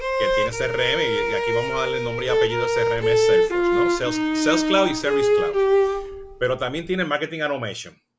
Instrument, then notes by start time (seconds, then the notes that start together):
violin
0.00 C5
0.51 A#4
2.27 A4
2.49 A#4
3.01 A4
3.50 F4
4.03 D#4
5.04 G#4
5.53 G4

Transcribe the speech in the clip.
que tiene CRM y aquí vamos a darle nombre y apellido al CRM es Salesforce, ¿no? Sales, Sales Cloud y Service Cloud. Pero también tiene Marketing Automation,